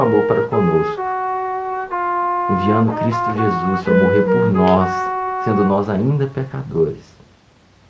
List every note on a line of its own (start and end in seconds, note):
0.00 0.48 A#4
0.51 0.97 G#4
0.97 1.90 F#4
1.90 2.85 F4
2.90 3.11 D#4
3.11 3.34 F4
3.37 3.84 F#4
3.85 4.26 B4
4.26 4.50 A#4
4.54 4.78 G#4
4.79 5.74 F#4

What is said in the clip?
amor para conosco. Enviando Cristo Jesus para morrer por nós, sendo nós ainda pecadores.